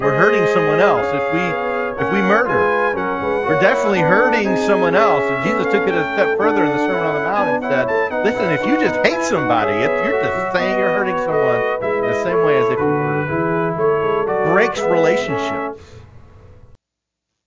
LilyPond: <<
  \new Staff \with { instrumentName = "trumpet" } { \time 4/4 \tempo 4 = 122 dis''2 f''2 | fis''4 gis''4 fis''2~ | fis''4 gis''4 e''4. f''8 | g''4 fis''2 gis''8 fis''8 |
a''8 fis''2 gis''8 fis''8 e''8~ | e''4. dis''4 cis''8 dis''4 | e''8 dis''8 cis''4 b'2 | cis''4 d''4 e''2 | }
  \new Staff \with { instrumentName = "horn" } { \time 4/4 c''2 cis''2~ | cis''4 b'4 ais'8 b'8 cis''4 | b'8 a'8 gis'2 a'4~ | a'2. b'8 cis''8~ |
cis''8 b'2. cis''8~ | cis''4. b'2~ b'8~ | b'4 a'2 gis'4 | a'2 b'4 a'4 | }
  \new Staff \with { instrumentName = "trombone" } { \time 4/4 gis'1 | cis'4 f'4 cis'4 fis'8 e'8 | d'4 dis'4 cis'2~ | cis'4 d'4 e'4 d'8 e'8~ |
e'8 dis'8 e'8 fis'8 dis'8 e'8 fis'8 gis'8~ | gis'8 fis'2.~ fis'8 | e'2 fis'4 e'4~ | e'4 fis'4 b4 cis'4 | }
  \new Staff \with { instrumentName = "tuba" } { \time 4/4 gis2 cis'4 b4 | ais4 gis4 fis8 gis8 ais4 | b4 c'4 cis'4 b4 | a4 d'4 cis'4 b4 |
a8 b8 cis'8 dis'8 b8 e'8 dis'8 cis'8 | b8 a8 fis8 b4. a4 | gis4 a4 d4 e4 | a8 gis8 fis4 gis4 a4 | }
>>